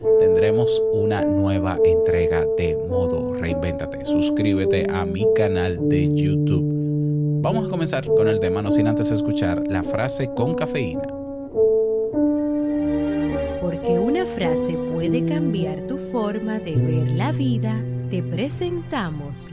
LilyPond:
\new Staff \with { instrumentName = "tuba" } { \time 4/4 \tempo 4 = 104 a2 d'4 a4~ | a4 b4 cis'4 d'4 | g4 a4 d2~ | d4 fis4 a4 d'4~ |
d'4 cis'4 b4 cis'4 | a4 d'2 cis'4 | ais4 b4 e4 fis4~ | fis4 b,2. | }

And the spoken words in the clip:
tendremos una nueva entrega de modo reinvéntate. Suscríbete a mi canal de YouTube. Vamos a comenzar con el tema, no sin antes escuchar la frase con cafeína. Porque una frase puede cambiar tu forma de ver la vida, te presentamos